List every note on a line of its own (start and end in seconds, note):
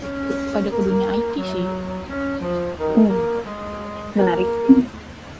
0.01 0.70 C#4
0.70 1.36 A#3
1.36 2.05 F#3
2.07 2.40 C#4
2.40 2.74 F3
2.77 3.08 D#3
3.08 3.42 A#3
3.45 4.13 G#3
4.16 4.81 A#3